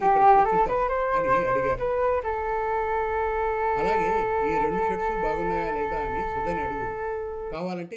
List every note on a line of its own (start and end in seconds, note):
0.00 0.44 G4
0.44 0.67 A4
0.67 0.88 B4
0.88 1.77 C5
1.77 2.22 B4
2.23 7.55 A4